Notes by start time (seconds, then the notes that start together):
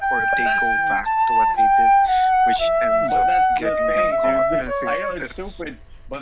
0.00 G5
1.03 A5
1.56 G5
2.06 F#5
2.58 E5
3.08 F#5
3.62 D#5
4.11 E5
4.67 C#5